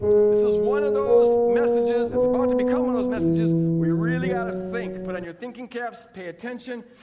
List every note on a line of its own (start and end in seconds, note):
0.00 1.05 G#3
1.05 2.11 A#3
2.12 3.16 B3
3.16 4.20 E3
4.20 5.24 F#3